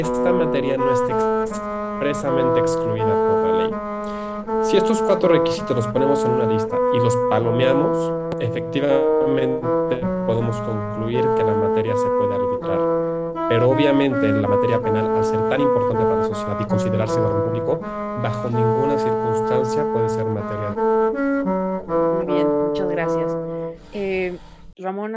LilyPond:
\new Staff \with { instrumentName = "bassoon" } { \time 4/4 \tempo 4 = 81 b,4 b8 a8 gis4 e4 | a4 gis4 a4 e8 gis8 | a4 b4 e2 | dis4 e8 fis8 gis4 a4 |
b4 e4 e'8 dis'8 cis'8 b8 | a4 b8 a8 gis8 fis8 e4 | gis4 a2~ a8 gis8 | a8 cis'8 fis8 e8 d4 e4 | }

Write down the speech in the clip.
esta materia no esté expresamente excluida por la ley. Si estos cuatro requisitos los ponemos en una lista y los palomeamos, efectivamente podemos concluir que la materia se puede arbitrar. Pero obviamente la materia penal, al ser tan importante para la sociedad y considerarse de orden público, bajo ninguna circunstancia puede ser materia de... Muy bien, muchas gracias. Eh, Ramón